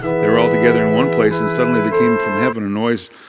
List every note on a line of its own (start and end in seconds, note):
0.00 1.89 E3
0.00 1.30 B3
0.00 1.89 G#4
0.00 1.29 E5
1.29 2.53 E4
1.29 1.91 B4
1.89 2.53 A3
1.89 2.52 A4
1.89 2.53 C5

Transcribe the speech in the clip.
they were all together in one place, and suddenly there came from heaven a noise